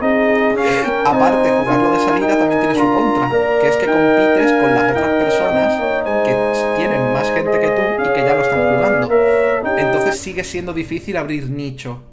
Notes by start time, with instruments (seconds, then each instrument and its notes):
0.00 tuba C4, trombone D#4, horn G#4, trumpet D#5
0.53 tuba C#4, trombone C#4, trumpet F5
0.83 horn A#4, trumpet G5
1.11 tuba C4, trombone D#4, horn C5, trumpet G#5
1.64 tuba D4, trombone F4, horn A#4
2.20 trombone D#4, tuba D#4, trumpet G5
2.49 trumpet G#5
2.73 tuba D4, trombone F4, trumpet A#5
3.30 tuba A#3, trombone A#4, horn D5
3.85 tuba D#4, horn D#5, trumpet G5
4.37 tuba D4, horn F5, trumpet G#5
4.94 tuba D#4, horn D#5, trumpet G5
5.22 tuba C#4
5.51 tuba C4, trombone D#4
5.79 tuba A#3, horn C#5
6.04 tuba G#3, horn C5, trumpet G#5
7.44 trombone G#4, trumpet D#5
7.98 tuba C#4, horn C#5, trumpet F5
8.54 tuba B3, horn D5
9.07 tuba A#3, trombone A#4, horn C#5, trumpet E5
9.61 tuba C#4, trombone D#4, horn G4, trumpet G5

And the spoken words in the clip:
Aparte, jugarlo de salida también tiene su contra, que es que compites con las otras personas que tienen más gente que tú y que ya lo están jugando. Entonces sigue siendo difícil abrir nicho.